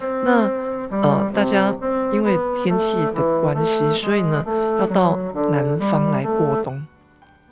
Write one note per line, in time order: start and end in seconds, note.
0.00 0.89 C4
0.90 1.32 G3
1.32 1.76 C3
1.80 2.23 C4
2.23 2.68 B3
2.68 3.12 A3
3.13 3.53 E3
3.53 3.98 A3
4.02 4.44 G#3
4.44 4.88 A3
4.88 5.33 F#3
5.33 5.77 D3
5.78 6.22 G3
6.22 6.64 A3